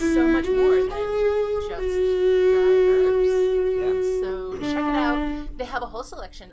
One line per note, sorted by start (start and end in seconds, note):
0.00 0.43 E4
0.43 0.87 F#4
0.90 1.77 G#4
1.77 4.59 F#4
4.59 5.47 D4